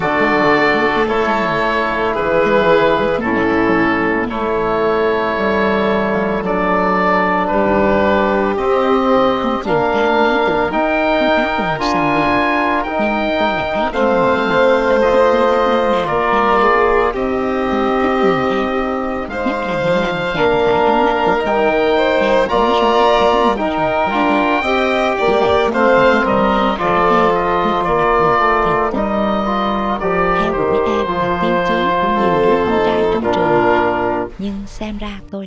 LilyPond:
<<
  \new Staff \with { instrumentName = "oboe" } { \time 4/4 \tempo 4 = 56 d''4 cis''4 b'4 a'4 | cis''2 d''4 b'4 | dis''4 f''4 g''4 gis''4 | g''4 f''4 dis''4 d''4 |
dis''2 f''2 | g''4 ais''4 g''2 | f''8 dis''8 d''8 dis''8 d''4 dis''4 | d''8 c''2~ c''8 ais'4 | }
  \new Staff \with { instrumentName = "violin" } { \time 4/4 a'2 gis'4 e'4 | a'2. g'4~ | g'4 ais'2.~ | ais'4 c''2 ais'8 gis'8 |
g'2 c''4 ais'4~ | ais'8 c''8 d''4 ais'4 dis''8 d''8 | c''8 ais'8 a'4 ais'2~ | ais'2 a'4 f'4 | }
  \new Staff \with { instrumentName = "trombone" } { \time 4/4 fis'4 e'2 cis'4 | e'2 d'2 | c'4 d'4 dis'4 f'4 | dis'4 c'4 f'2 |
dis'2. d'4 | dis'4 f'4 dis'8 f'8 g'4 | c'4 f'2 dis'8 f'8 | g'4 f'4. dis'8 d'4 | }
  \new Staff \with { instrumentName = "bassoon" } { \time 4/4 d4 a4 e4 a,4 | a4 g4 fis4 g4 | c'4 ais4 dis'4 d'4 | dis'4 a2 ais4 |
c'2 gis8 f8 ais4 | dis4 ais4 dis'8 d'8 c'8 ais8 | a8 g8 f4 ais8 a8 g4 | f8 dis8 f4 f,4 ais,4 | }
>>